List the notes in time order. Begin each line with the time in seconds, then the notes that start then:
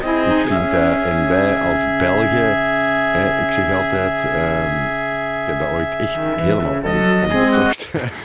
0.00 C4 E4 G#4 D#5
0.27 D#4
0.48 C#4 E5
1.37 C#3
6.15 D#3
6.37 E3
6.62 C#3
6.82 F#3 A4 D#5
7.28 G#3 C4 G#4
7.51 F#4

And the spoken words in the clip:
Ik vind dat, en wij als Belgen, eh, ik zeg altijd, ehm, ik heb dat ooit echt helemaal on- onderzocht.